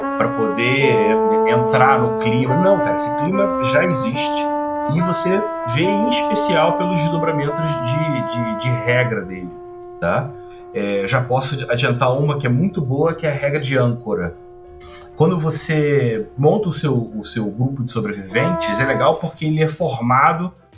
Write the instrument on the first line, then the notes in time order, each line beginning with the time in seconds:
trombone
0.00 C#4
0.78 A3
2.47 D4
3.30 C4
4.12 D4
4.97 E4
5.81 D4
7.47 E4
9.13 F4
18.31 E4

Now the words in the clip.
para poder entrar no clima. Não, cara, esse clima já existe e você vê em especial pelos desdobramentos de, de, de regra dele, tá? É, já posso adiantar uma que é muito boa, que é a regra de âncora. Quando você monta o seu, o seu grupo de sobreviventes, é legal porque ele é formado